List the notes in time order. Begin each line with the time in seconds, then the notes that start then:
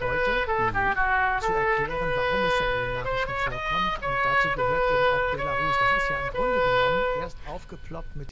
0.00 B4
0.47 A4
0.74 G4
0.95 F#4
1.41 A4
1.88 B4
3.04 C5
3.26 C#5
3.50 D#5
4.01 C#5
4.57 B4
5.37 C#5
6.34 B4